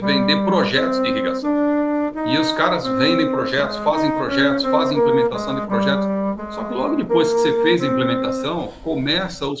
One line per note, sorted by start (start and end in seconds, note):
0.00 0.71 G3
0.73 1.41 C4
1.41 2.12 D4
2.14 2.82 D#4
2.82 3.53 C4
3.57 3.90 G#3
3.90 4.25 D#4
4.26 4.61 C#4
4.62 4.94 C4
4.94 5.29 A#3
5.32 5.68 G#3
5.68 6.36 G3
6.36 7.06 G#3
7.08 7.78 A#3
7.78 8.48 C4